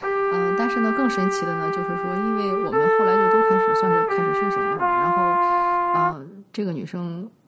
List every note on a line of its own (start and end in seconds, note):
0.02 2.71 G4
2.71 4.08 A4
4.08 4.76 G4
4.79 6.13 F4